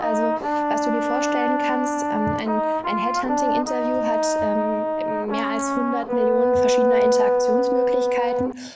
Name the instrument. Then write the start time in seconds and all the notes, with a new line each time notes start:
trombone
0.00 D#4
0.42 D4
2.46 D#4
2.83 F4
3.27 D4
3.65 D#4
5.30 C#4
6.06 B3